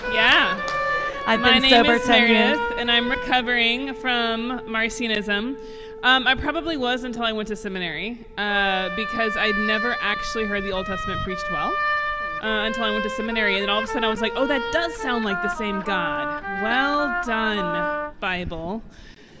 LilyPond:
\new Staff \with { instrumentName = "oboe" } { \time 4/4 \tempo 4 = 106 b'8 cis''8 d''4 cis''4 b'4 | ais'4 b'4 a'2~ | a'1~ | a'2. d''4~ |
d''2. dis''4 | d''2 c''4. ais'8 | c''8 a'8 ais'4. a'8 f'8 dis'8 | d'4 g'4 f'8 dis'8 d'4 | }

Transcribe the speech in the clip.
Yeah. I've My been name sober is 10 Meredith, years. and I'm recovering from Marcionism. Um, I probably was until I went to seminary uh, because I'd never actually heard the Old Testament preached well uh, until I went to seminary. And then all of a sudden I was like, oh, that does sound like the same God. Well done, Bible.